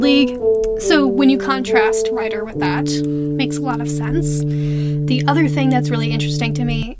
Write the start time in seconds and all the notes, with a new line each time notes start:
0.00 B3
0.39 A3
0.82 G3
1.66 A3
2.54 D3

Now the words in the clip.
League. So when you contrast Ryder with that, makes a lot of sense. The other thing that's really interesting to me